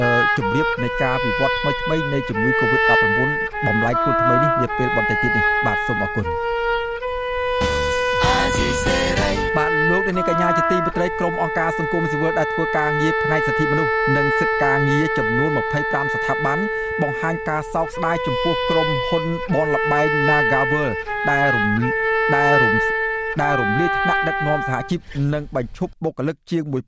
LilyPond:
\new Staff \with { instrumentName = "oboe" } { \time 4/4 \tempo 4 = 77 gis'8 ais'8 b'2 a'4~ | a'8 gis'8 e'4 gis'2 | ais'4 b'2. | a'4 e'4 a'2~ |
a'1~ | a'2. b'4~ | b'4 a'2 gis'4 | a'2 g'2 | }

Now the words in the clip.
ជម្រាបនៃការវិវត្តថ្មីថ្មីនៃជំងឺ Covid-19 បំលែងខ្លួនថ្មីនេះនាពេលបន្តិចទៀតនេះបាទសូមអរគុណបាទលោកនាងកញ្ញាជាទីមេត្រីក្រុមអង្គការសង្គមស៊ីវិលដែលធ្វើការងារផ្នែកសិទ្ធិមនុស្សនិងសិទ្ធិការងារចំនួន 25ស្ថាប័ន បង្ហាញការសោកស្ដាយចំពោះក្រុមហ៊ុន បនលបែង Nagavel ដែលរំដែលរំដែលរំលាយថ្នាក់ដឹកនាំសហជីពនិងបញ្ឈប់បុគ្គលិកជាង